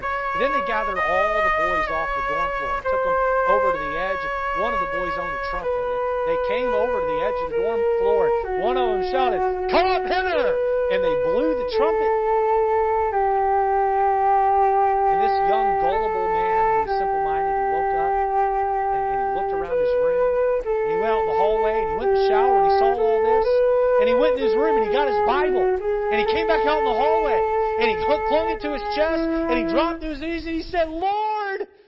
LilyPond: \new Staff \with { instrumentName = "flute" } { \time 4/4 \tempo 4 = 64 cis''4 dis''4 cis''4 c''4 | cis''2 b'2 | ais'4 fis'2 b'4~ | b'8 a'4. g'2~ |
g'4 a'4 g'2~ | g'4 b'4 a'4. g'8~ | g'8 a'8 b'4 a'8 gis'8 fis'8 gis'8 | a'2~ a'8 gis'8 e'4 | }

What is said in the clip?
And, and then they gathered all the boys off the dorm floor and took them over to the edge. And one of the boys owned a trumpet. And they came over to the edge of the dorm floor and one of them shouted, Come up hither! And they blew the trumpet and this young, gullible man who was simple minded, he woke up and, and he looked around his room and he went out in the hallway and he went in the shower and he saw all this. And he went in his room and he got his Bible. And he came back out in the hallway and he clung it to his chest and he dropped to his knees and he said, Lord,